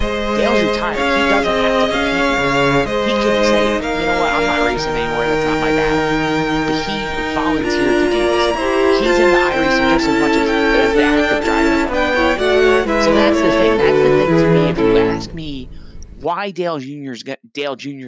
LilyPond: <<
  \new Staff \with { instrumentName = "violin" } { \time 4/4 \tempo 4 = 126 dis''2 f''4 dis''4 | f''2 dis''2 | f''2 g''2~ | g''1 |
ais''2. a''4 | g''4 a''4 g''4 fis''8 g''8 | a''4 g''4 fis''4 e''8 d''8 | cis''4 b'2 a'4 | }
  \new Staff \with { instrumentName = "violin" } { \time 4/4 c''2 cis''4 dis''4~ | dis''8 cis''4. c''2 | ais'1~ | ais'1~ |
ais'4 d''4 c''2~ | c''8 ais'8 a'2.~ | a'4 b'8 cis''8 d''8 cis''8 b'4 | a'2 gis'4 e'4 | }
  \new Staff \with { instrumentName = "viola" } { \time 4/4 gis'1~ | gis'2. dis'4~ | dis'4 d'4 dis'2~ | dis'1 |
f'2 g'4 f'4 | e'2. d'4 | e'4 d'8 e'8 fis'4 e'4~ | e'4 fis'4 e'8 d'8 cis'4 | }
  \new Staff \with { instrumentName = "cello" } { \time 4/4 gis2 cis'4 c'4 | cis'4 cis4 gis2 | ais2 dis2~ | dis2. dis'4 |
d'4 ais4 e'4 f'4 | c'4 cis'2 d'4 | cis'4 b4 a4 gis4 | a4 d4 e4 a,4 | }
>>